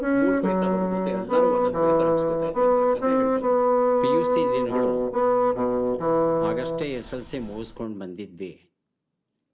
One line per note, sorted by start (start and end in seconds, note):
0.00 0.42 C#4
0.42 1.27 F#3
1.27 1.70 B3
1.73 2.53 E3
2.53 2.95 B3
3.00 3.41 C4
3.41 4.68 B3
4.68 5.10 B2
5.12 5.54 B3
5.54 5.97 B2
5.99 6.84 E3